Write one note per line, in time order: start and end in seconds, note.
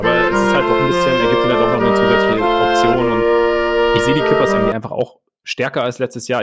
0.00 0.30 F3
0.00 1.77 F4
0.00 0.31 A4
0.00 1.20 C5
0.31 0.59 G3
0.31 0.60 A#4
0.59 0.89 A3
0.59 1.78 C5
0.89 1.18 F3
1.19 1.49 A#3
1.19 1.79 D5
1.49 1.78 A3
1.77 2.37 G3
1.77 2.36 G4
1.77 2.36 A#4
1.77 2.38 D#5
2.36 2.97 A3
2.36 4.16 F4
2.36 2.95 C5
2.36 2.98 F5
2.97 4.16 A#3
2.97 4.72 A#4
2.97 4.16 D5
4.16 4.46 A3
4.16 4.72 G4
4.16 4.72 D#5
4.46 4.72 G3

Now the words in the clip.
Aber es ist halt doch ein bisschen, er gibt ihnen ja doch noch eine zusätzliche Option und ich sehe die Clippers irgendwie einfach auch stärker als letztes Jahr.